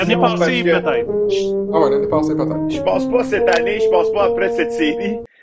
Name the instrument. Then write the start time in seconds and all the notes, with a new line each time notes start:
tuba
0.01 F3
0.82 A#3
1.07 G#3
1.27 G3
1.67 G#3
2.11 D#3
2.51 D#4
2.73 C#4
2.92 C4
3.36 A#3
3.76 A3
4.19 A#3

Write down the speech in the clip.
L'année passée, peut-être. Ah ouais, l'année passée, peut-être. Je pense pas cette année, je pense pas après cette série.